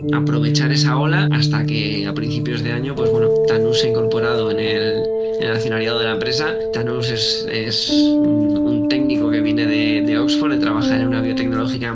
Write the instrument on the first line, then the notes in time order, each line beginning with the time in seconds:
tuba
0.00 D3
2.96 A3
7.88 D4
10.81 C4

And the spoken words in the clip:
aprovechar esa ola hasta que a principios de año, pues bueno, Tanus se ha incorporado en el, el accionariado de la empresa. Tanus es, es un, un, técnico que viene de, de, Oxford, de trabajar en una biotecnológica